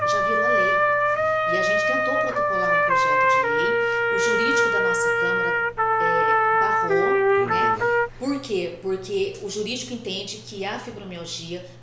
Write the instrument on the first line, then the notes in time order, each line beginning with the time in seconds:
trumpet
0.00 D5
1.15 D#5
2.34 D5
2.89 C5
3.43 A#4
5.77 A4
6.89 G4
7.48 A4
7.80 A#4